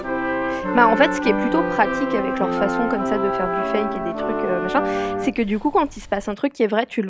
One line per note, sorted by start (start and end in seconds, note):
0.00 0.59 C3
0.00 0.61 E4
0.00 0.62 G4
0.00 1.23 C5
0.61 1.21 F#3
0.61 1.78 D4
0.61 1.20 A4
1.20 1.50 G3
1.20 2.53 G4
1.20 1.79 B4
1.50 1.78 F3
1.78 2.37 E3
1.78 3.54 C4
1.78 2.38 C5
2.37 2.96 F3
2.37 2.96 A4
2.54 2.96 F4
2.96 3.56 C3
2.96 4.14 E4
2.96 4.14 G4
3.54 4.12 C#3
3.54 4.72 A3
4.12 4.71 D3
4.12 5.34 D4
4.12 4.75 F#4
4.73 5.32 G2
4.73 5.32 A#3
4.73 5.34 G4